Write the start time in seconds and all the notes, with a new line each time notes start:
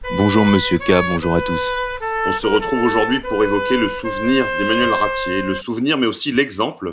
0.03 B4
0.79 C#5
1.21 B4
2.00 A4
2.42 A#4
2.60 A4
3.23 B4
4.03 C5